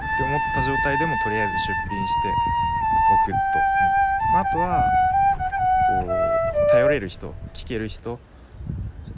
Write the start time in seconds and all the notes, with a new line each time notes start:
0.00 A5
1.88 A#5
2.81 A5
3.30 G5
4.19 A5
4.43 G5
4.55 A5
4.68 F#5
5.12 G5
5.37 F#5
5.51 G5
5.57 F#5
6.07 E5
6.53 D5